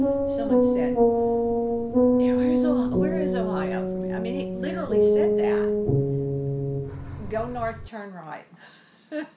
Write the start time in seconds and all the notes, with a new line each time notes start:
0.00 C#4
0.49 B3
0.95 A#3
1.93 B3
2.93 F#3
4.88 G#3
5.87 C#3